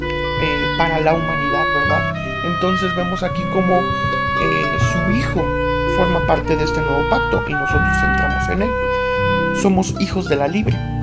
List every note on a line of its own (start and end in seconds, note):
0.00 1.08 B4
1.08 2.14 C#5
2.14 3.21 D#5
3.24 5.36 C#5
5.36 6.43 B4
6.44 7.50 A#4
7.50 8.57 F#4
8.59 9.64 B4